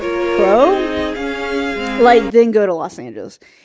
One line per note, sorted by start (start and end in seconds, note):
0.00 0.57 A#3
0.00 0.58 F4
0.00 0.58 A#4
0.00 0.58 C#5
0.57 1.15 C4
0.57 1.15 D#4
0.57 2.30 G#4
0.57 1.14 D#5
1.14 1.74 C#4
1.14 1.75 C#4
1.14 2.30 F5
1.75 2.04 G#3
1.75 2.02 C4
2.02 2.30 A#3
2.02 2.30 C#4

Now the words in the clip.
pro, like, then go to Los Angeles.